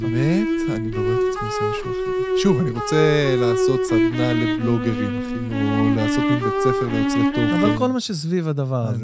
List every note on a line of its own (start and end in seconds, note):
0.01 0.92 E4
0.92 1.35 F#4
1.35 1.81 G#4
1.83 2.75 F#4
2.75 3.21 G#4
3.21 3.88 F#4
3.88 4.11 E4
4.13 4.58 D#4
4.58 5.50 B3
5.51 5.96 C#4
5.98 6.40 D4
6.40 6.86 G4
6.89 7.32 C#4
7.32 7.77 D4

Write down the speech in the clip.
האמת, אני לא רואה את עצמי עושה משהו אחר. שוב, אני רוצה לעשות סדנה לבלוגרים, אחי, או לעשות מין בית ספר ליוצרי תוכן. אבל כל מה שסביב הדבר הזה.